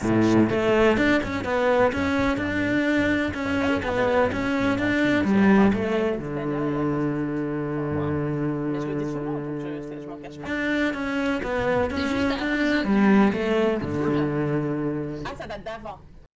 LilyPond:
\new Staff \with { instrumentName = "cello" } { \time 4/4 \tempo 4 = 126 a,4 a4 d'8 cis'8 b4 | cis'4 d'2 cis'4 | b4 cis'4 d'4 g4 | a4 d2.~ |
d1~ | d2 d'4 cis'4 | b4 cis'4 d'4 g4 | a4 d2. | }